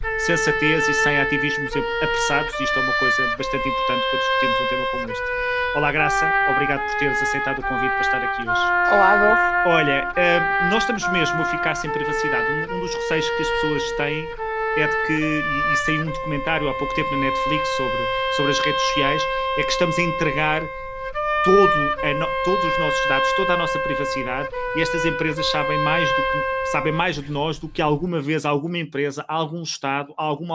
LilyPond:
\new Staff \with { instrumentName = "oboe" } { \time 4/4 \tempo 4 = 71 a'2 ais'4 d''4 | c''2 b'4 g'4 | gis'4 g'4 f'2 | g'4 f'4 a'4 ais'4~ |
ais'4 a'4 d''4 c''4~ | c''1~ | c''4 d''4 c''2~ | c''4 b'4 c''2 | }